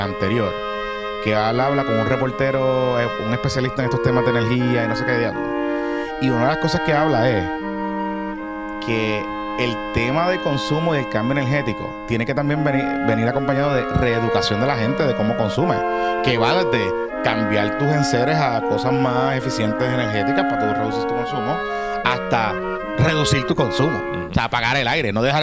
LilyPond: <<
  \new Staff \with { instrumentName = "flute" } { \time 4/4 \tempo 4 = 79 dis''2 e''4 dis''4~ | dis''4 cis''4 gis''2 | g''2 ais''4 gis''4~ | gis''1~ |
gis''8 f''2. dis''8~ | dis''8 f''4 cis''4 dis''4 f''8~ | f''8 fis''4 dis''4 f''4 fis''8~ | fis''8 f''8 dis''2 cis''4 | }
  \new Staff \with { instrumentName = "oboe" } { \time 4/4 c''2 cis''4 c''4~ | c''4 ais'4 gis'4 ais'4~ | ais'2. c''4~ | c''1~ |
c''8 gis'4 cis''2~ cis''8~ | cis''8 c''4 ais'4 gis'4.~ | gis'8 ais'4. gis'4. cis''8~ | cis''4. c''16 ais'16 c''4 gis'4 | }
  \new Staff \with { instrumentName = "clarinet" } { \time 4/4 gis'1~ | gis'4 f'4 dis'4 f'4 | dis'1~ | dis'1~ |
dis'8 cis'4 gis'4 ais'4.~ | ais'8 f'2 dis'4 cis'8~ | cis'4. dis'4 cis'4. | gis'4 ais'8 fis'8 dis'8 gis'16 fis'16 f'4 | }
  \new Staff \with { instrumentName = "bassoon" } { \time 4/4 gis2 cis'4 gis4~ | gis4 ais4 c'4 d'4 | dis'2 g4 gis4~ | gis1~ |
gis8 cis'4. c'8 ais8 gis8 g8~ | g8 a4 ais4 c'4 cis'8~ | cis'8 ais4 c'4 cis'8 c'8 ais8 | gis4 fis4 gis4 cis4 | }
>>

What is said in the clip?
anterior, que habla con un reportero, eh, un especialista en estos temas de energía y no sé qué diablo. Y una de las cosas que habla es que el tema del consumo y el cambio energético tiene que también venir, acompañado de reeducación de la gente de cómo consume, que va desde cambiar tus enseres a cosas más eficientes energéticas para tú reducir tu consumo, hasta reducir tu consumo. O sea, apagar el aire, no dejar